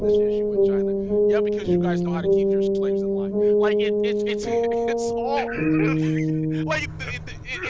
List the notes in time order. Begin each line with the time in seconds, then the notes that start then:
0.00 G#3
0.54 G3
1.08 G#3
1.66 F3
2.22 G3
3.31 G#3
4.44 A#3
5.57 D#3